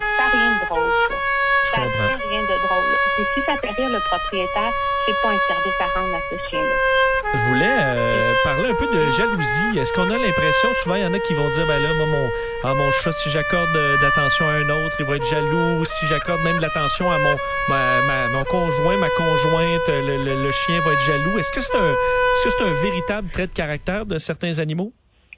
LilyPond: \new Staff \with { instrumentName = "oboe" } { \time 4/4 \tempo 4 = 83 gis'4 ais'8 cis''4 c''8 cis''4~ | cis''4 dis''4 cis''2~ | cis''4 c''4 gis'4 c''4 | ais'4 gis'8 ais'8 c''4 ais'4~ |
ais'4. c''8 d''2~ | d''4 ais'4 dis''8 cis''8 dis''8 c''8 | cis''4. b'2~ b'8 | cis''2 b'2 | }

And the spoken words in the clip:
ça n'a rien de drôle, ça. Je ça n'a rien, de drôle. Et si ça fait rire le propriétaire, c'est pas un service à rendre à ce chien-là. Je voulais euh, parler un peu de jalousie. Est-ce qu'on a l'impression, souvent, il y en a qui vont dire, ben là, moi, mon, à mon chat, si j'accorde de, l'attention à un autre, il va être jaloux. Si j'accorde même de l'attention à mon, ma, mon conjoint, ma conjointe, le, le, chien va être jaloux. Est-ce que c'est un, est-ce que c'est un véritable trait de caractère de certains animaux?